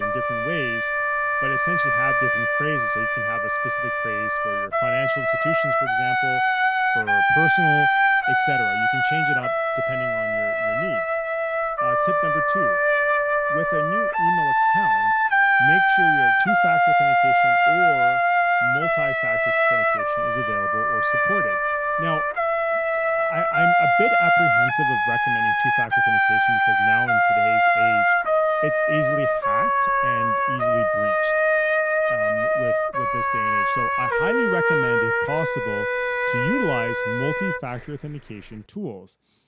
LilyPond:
\new Staff \with { instrumentName = "trumpet" } { \time 4/4 \tempo 4 = 51 d''1 | e''4 fis''4 g''4 fis''4 | e''2 d''2 | a''4 g''4 f''2 |
e''4 d''2 e''4 | f''4 gis''4 g''4 f''4 | dis''4 cis''4 dis''2 | cis''4 ais'4 b'2 | }